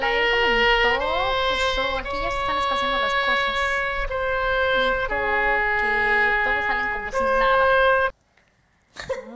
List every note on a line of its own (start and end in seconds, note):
0.00 0.99 A#4
0.99 2.01 C5
2.04 4.07 C#5
4.09 5.08 C5
5.08 7.12 G#4
7.12 8.10 C5